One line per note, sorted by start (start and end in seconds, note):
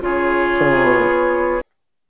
0.00 0.80 C#3
0.00 1.60 F4
0.00 1.62 G#4
0.00 1.62 C#5
0.81 1.61 B3